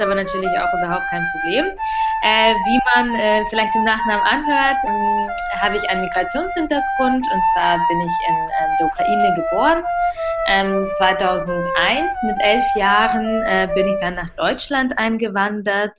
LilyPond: \new Staff \with { instrumentName = "flute" } { \time 4/4 \tempo 4 = 136 d''8 cis''8 f''4 g''2 | a''4 ais''4 g''8 a''8 ais''4 | a''4 ais''4 a''8 g''8 a''4 | f''2.~ f''16 g''8.~ |
g''16 a''4 ais''4 a''4 g''8.~ | g''16 f''4 e''4 f''8. e''4 | d''2 c''4 g''8 fis''8 | g''4 fis''4 e''4 d''4 | }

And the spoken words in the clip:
aber natürlich auch überhaupt kein Problem. Äh, wie man äh, vielleicht im Nachnamen anhört, ähm, habe ich einen Migrationshintergrund und zwar bin ich in ähm, der Ukraine geboren. Ähm, 2001 mit elf Jahren äh, bin ich dann nach Deutschland eingewandert,